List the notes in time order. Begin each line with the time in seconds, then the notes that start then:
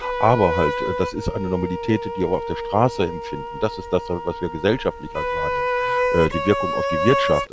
0.00 B4
1.13 A#4
5.15 B4
6.31 C#5